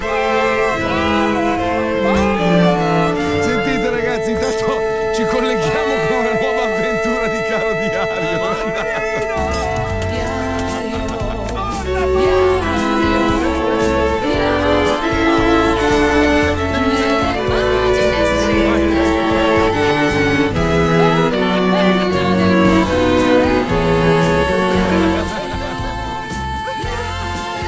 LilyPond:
<<
  \new Staff \with { instrumentName = "violin" } { \time 4/4 \tempo 4 = 76 e''2 c''4 d''8 e''8 | f''4 e''2.~ | e''1~ | e''2. cis''4 |
e''4 cis''4 d''4 e''4 | fis''4 e''4 d''2 | cis''4 fis''4 e''4 d''4 | cis''4 b'4 cis''2 | }
  \new Staff \with { instrumentName = "violin" } { \time 4/4 c''4 b'4 a'2~ | a'1~ | a'1~ | a'1 |
b'4 a'4. gis'8 a'4~ | a'2 b'2 | a'2 gis'4 fis'4~ | fis'8 e'8 dis'4 gis'4 fis'8 e'8 | }
  \new Staff \with { instrumentName = "viola" } { \time 4/4 a'4 e'2 d'4~ | d'4 cis'2.~ | cis'1~ | cis'2. fis'4 |
e'2 d'4 e'4 | d'4 cis'4 fis'4 e'4~ | e'4 d'8 cis'8 b2 | ais4 b2 ais4 | }
  \new Staff \with { instrumentName = "cello" } { \time 4/4 a4 gis4 a8 g8 f8 e8 | d4 a2.~ | a1~ | a1 |
gis4 a4 b4 cis'4 | d'4 a2 gis4 | a4 d4 e4 fis4 | fis,4 b,4 e4 fis4 | }
>>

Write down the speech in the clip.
Paolo! Paolo! Paolo! Sentite ragazzi, intanto ci colleghiamo con una nuova avventura di caro diario. Diario, diario, diario, nelle pagine scritte con